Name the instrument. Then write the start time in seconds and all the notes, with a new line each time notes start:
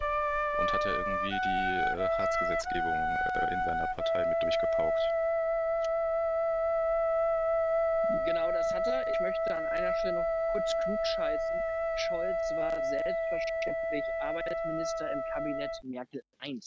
flute
0.00 D5
1.29 F#5
1.97 E5
2.63 F#5
3.97 E5